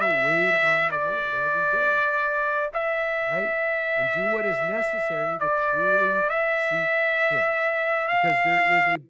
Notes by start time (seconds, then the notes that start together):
0.00 E5
0.91 D5
2.73 E5
5.39 D5
6.29 E5
8.08 F5